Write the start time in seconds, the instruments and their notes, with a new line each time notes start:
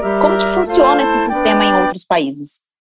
0.00 bassoon G3, clarinet G4, oboe A#4, flute E5
0.64 bassoon A3, clarinet F4, oboe C5, flute F5
0.98 clarinet E4, flute A5
1.28 bassoon B3, clarinet D4, oboe D5, flute G5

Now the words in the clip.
como que funciona esse sistema em outros países?